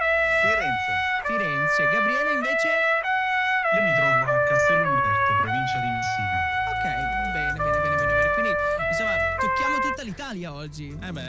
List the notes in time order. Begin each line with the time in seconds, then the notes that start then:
0.00 E5
0.60 F#5
1.24 D5
2.42 E5
3.03 F#5
3.63 E5
4.26 D5
4.84 C#5
5.46 F#5
7.58 D5
8.78 E5
9.38 C5